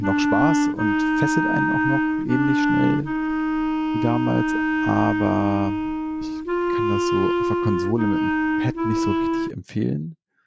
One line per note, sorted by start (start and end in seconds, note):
0.00 0.75 D4
0.75 2.26 D#4
2.26 3.02 D4
3.02 6.44 D#4
6.45 7.94 F4
7.94 8.70 D#4
8.74 9.50 E4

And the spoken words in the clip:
noch Spaß und fesselt einen auch noch ähnlich schnell wie damals, aber ich kann das so auf der Konsole mit dem Pad nicht so richtig empfehlen.